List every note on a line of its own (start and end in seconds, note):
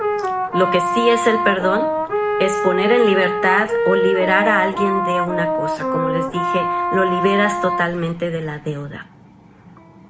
0.00 0.22 G#4
0.22 0.48 F#4
0.52 1.57 F4
1.61 2.09 D#4
2.09 3.67 G#4
3.67 4.20 A#4
4.20 4.72 D#4
4.75 5.28 F4
5.28 5.79 D#4
5.79 6.32 C4
6.32 7.90 F4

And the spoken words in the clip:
Lo que sí es el perdón es poner en libertad o liberar a alguien de una cosa. Como les dije, lo liberas totalmente de la deuda.